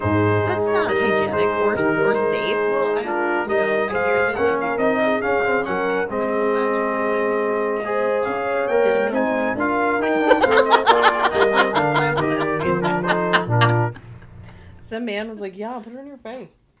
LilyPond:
<<
  \new Staff \with { instrumentName = "trumpet" } { \time 4/4 \tempo 4 = 138 c''4. cis''8 dis''4 c''4 | ais'4 c''2 ais'4 | dis''4 f''4 fis''8 f''8 dis''4 | f''4 fis''4 dis''2~ |
dis''2. f''4 | g''4 gis''4 f''4 g''4 | f''8 dis''8 d''4 dis''4 f''4 | dis''8 d''8 c''8 ais'8 c''4 ais'4 | }
  \new Staff \with { instrumentName = "horn" } { \time 4/4 gis'2 ais'4 gis'4 | g'8 ais'4 gis'4. f'4 | ais'4 c''4 ais'4. gis'8~ | gis'4 ais'4 gis'2~ |
gis'2 c''4 cis''4~ | cis''4 c''4 ais'2 | c''4 ais'2.~ | ais'2 a'4 f'4 | }
  \new Staff \with { instrumentName = "trombone" } { \time 4/4 dis'1~ | dis'2. d'4 | dis'4 gis'4 cis'4 dis'4 | cis'8 c'8 cis'4 c'2~ |
c'2 gis'2 | ais'4 dis'4 f'4 dis'8 d'8 | c'4 f'4 ais8 c'8 d'8 ais8 | g'4 c'8 d'8 dis'4 d'4 | }
  \new Staff \with { instrumentName = "tuba" } { \time 4/4 gis,4 gis4 g4 gis4 | dis8 g8 gis2. | g4 gis4 ais4 c'4 | cis'4 fis4 gis2~ |
gis2. cis'4 | ais4 c'4 d'4 dis'4 | a4 ais4 g4 d4 | dis4 f2 ais,4 | }
>>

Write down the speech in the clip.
No. That's not hygienic or or safe. well, I you know I hear that like you can rub sperm on things and it will magically like make your skin softer. Did a man tell you that? That's why I'm a lesbian. Some man was like, "Yeah, put it on your face."